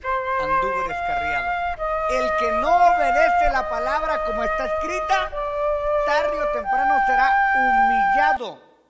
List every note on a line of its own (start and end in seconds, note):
0.03 0.88 C5
0.88 1.76 F5
1.76 2.65 D#5
2.65 3.53 F5
3.53 5.29 D#5
5.31 6.63 D5
6.63 8.37 G5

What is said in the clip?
anduve descarriado. El que no obedece la palabra como está escrita, tarde o temprano será humillado